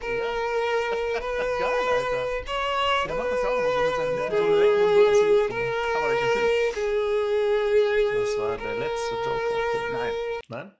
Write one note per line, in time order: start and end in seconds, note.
0.01 1.20 A#4
1.20 2.43 B4
2.46 3.08 C#5
3.08 4.29 B4
4.29 5.50 G#4
5.50 6.72 A#4
6.74 8.58 G#4
8.59 10.41 A#4